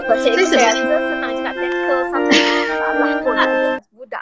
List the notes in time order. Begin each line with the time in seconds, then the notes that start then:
0.00 E4 C5 G5
0.06 C4
1.55 F4 A5
2.11 D4 A#4 A#5
2.66 D#4 G5
2.93 D4
3.23 C4 C5 A5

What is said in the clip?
So, cikgu saya, saya rasa senang je nak tackle something tak masalah pun budak